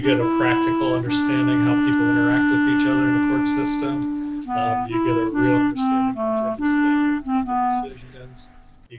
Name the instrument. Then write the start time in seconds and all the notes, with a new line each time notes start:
clarinet
0.00 D4
0.18 E4
1.05 D4
4.45 B3
4.88 E4
5.31 D4
5.73 C4
6.13 A3
6.58 D4
7.22 C4
7.43 B3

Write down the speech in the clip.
get a practical understanding how people interact with each other in the court system. Um, you get a real understanding how judges think and come to decisions. You